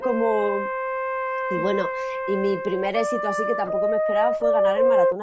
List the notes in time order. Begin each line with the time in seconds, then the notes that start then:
0.00 C5
2.93 D5
3.67 D#5
4.40 D5
4.76 C5